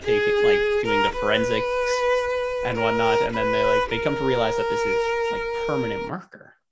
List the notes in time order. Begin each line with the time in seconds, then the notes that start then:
0.04 G#4
0.84 A#4
1.12 B4
2.74 A#4
3.33 B4
3.89 A#4